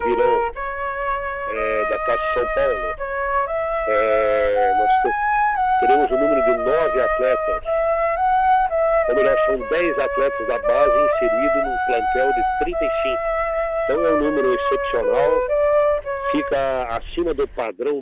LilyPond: \new Staff \with { instrumentName = "flute" } { \time 4/4 \tempo 4 = 116 ais'4 cis''2 dis''4~ | dis''4.~ dis''16 cis''4 e''4~ e''16~ | e''8. fis''4 gis''4 fis''4 e''16~ | e''8. dis''2 e''4 fis''16~ |
fis''8. e''8. dis''4 cis''4.~ | cis''8 d''4 e''4 fis''4.~ | fis''8 e''2~ e''8 d''8 cis''8~ | cis''4 b'4 d''4 cis''4 | }